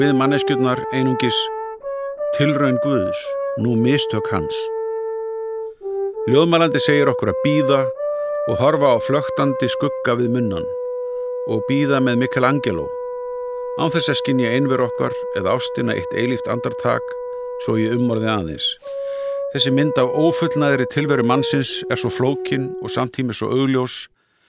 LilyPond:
\new Staff \with { instrumentName = "horn" } { \time 4/4 \tempo 4 = 83 g'4 a'4. cis''8 d''4~ | d''8 cis''8 a'2. | g'8 a'8 b'4 c''4 d''4 | c''2 b'2~ |
b'1~ | b'1~ | b'2 cis''4 b'4~ | b'4 ais'4 fis'2 | }